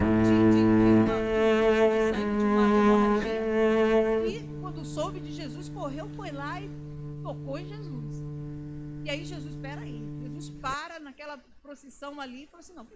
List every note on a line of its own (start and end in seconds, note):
0.00 1.07 A2
1.07 2.14 A3
2.15 3.22 G#3
3.23 4.29 A3
4.29 10.71 D3